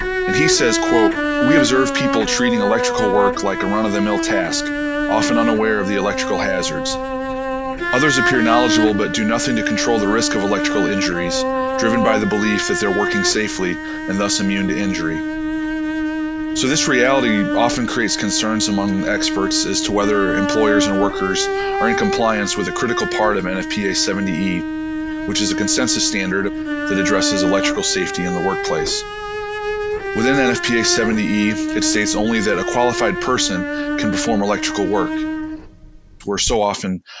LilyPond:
\new Staff \with { instrumentName = "cello" } { \time 4/4 \tempo 4 = 54 fis'8 e'8 d'8 cis'8 b4 e'4 | d'4 c'2 f'8 dis'8 | d'2 c'4 f'4 | dis'2. d'4 |
dis'2 d'4 g'4 | f'4 dis'2. | d'4 g'4 gis'4 g'8 f'8 | dis'4 f'4 d'4 dis'4 | }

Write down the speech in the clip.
And he says, quote, we observe people treating electrical work like a run-of-the-mill task, often unaware of the electrical hazards. Others appear knowledgeable but do nothing to control the risk of electrical injuries, driven by the belief that they're working safely and thus immune to injury. So, this reality often creates concerns among experts as to whether employers and workers are in compliance with a critical part of NFPA 70E, which is a consensus standard that addresses electrical safety in the workplace. Within NFPA 70E, it states only that a qualified person can perform electrical work, we're so often